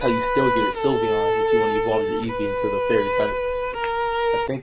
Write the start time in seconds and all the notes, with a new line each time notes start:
0.00 B4
0.74 A4
2.28 B4
3.73 A#4